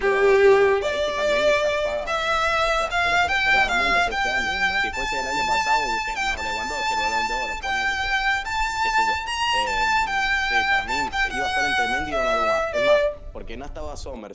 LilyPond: \new Staff \with { instrumentName = "violin" } { \time 4/4 \tempo 4 = 146 g'2 d''2~ | d''4 e''2 f''4 | g''4 f''4 g''2 | a''2. g''8 a''8~ |
a''2~ a''8 g''4.~ | g''8 a''2 ais''4 a''8~ | a''8 g''2 a''8 g''8 fis''8~ | fis''4. e''4. d''4 | }